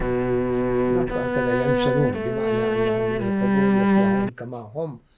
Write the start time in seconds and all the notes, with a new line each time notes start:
0.00 B2
1.10 B3
2.13 A3
3.20 G3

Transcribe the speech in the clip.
ما هكذا ينسلون بمعنى أنهم من القبور يطلعون كما هم